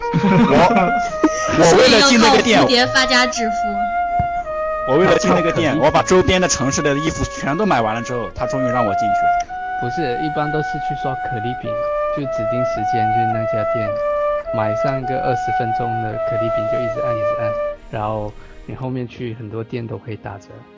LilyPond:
\new Staff \with { instrumentName = "flute" } { \time 4/4 \tempo 4 = 108 ais'4 f''4 dis''4 cis''4~ | cis''4 dis''4 f''2 | dis''2 cis''2~ | cis''2. dis''4 |
f''4 fis''2.~ | fis''4 d''4 e''4 fis''4 | e''4 d''4 e''4 fis''4~ | fis''4 e''4. d''4. | }